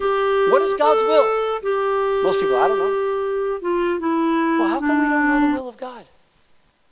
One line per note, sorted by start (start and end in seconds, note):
0.00 0.80 G4
0.82 1.62 A4
1.62 3.61 G4
3.61 3.99 F4
3.99 4.78 E4
4.78 5.58 D4